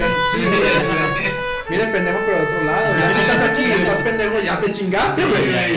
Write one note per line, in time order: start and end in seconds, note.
0.00 0.37 B4
0.43 0.61 C#5
0.61 0.81 B4
0.81 1.22 C#5
1.22 1.63 B4
1.65 4.69 A4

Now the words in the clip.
ya, sí, Ya güey. Mira el pendejo, pero de otro lado. Ya si estás aquí estás pendejo, ya te chingaste, güey.